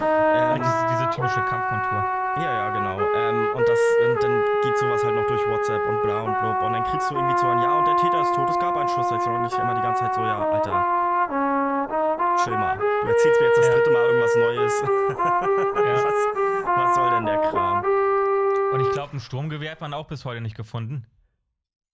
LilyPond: \new Staff \with { instrumentName = "trombone" } { \time 4/4 \tempo 4 = 101 dis'4 e'4 fis'2~ | fis'4 gis'4 ais'4 gis'4~ | gis'2~ gis'8 fis'4. | f'1 |
fis'4. dis'8 f'4 cis'4 | dis'8 f'8 fis'8 gis'8 ais'2~ | ais'8 gis'8 g'8 f'8 g'8 gis'4 g'8 | f'4 dis'8 f'8 g'2 | }